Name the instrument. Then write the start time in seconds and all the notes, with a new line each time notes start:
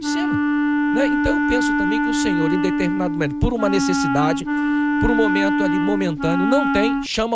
clarinet
0.00 D4
3.54 C#4
4.43 D4
6.16 C#4